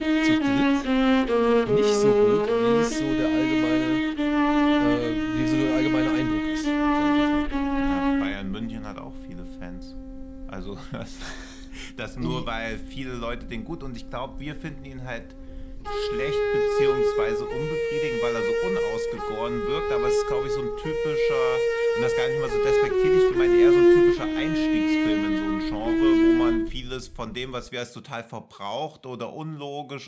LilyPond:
\new Staff \with { instrumentName = "viola" } { \time 4/4 \tempo 4 = 72 dis'8 cis'8 c'8 ais8 gis4 ais8 dis'8~ | dis'4 d'4 dis'2 | d'4 cis'4 c'2~ | c'1~ |
c'2. gis'4~ | gis'4 ais'2 gis'4~ | gis'4 ais'2 gis'8 fis'8 | f'4 dis'2 e'4 | }